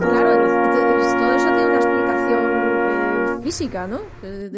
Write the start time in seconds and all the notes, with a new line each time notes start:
0.00 A#3 C#4 F4 A#4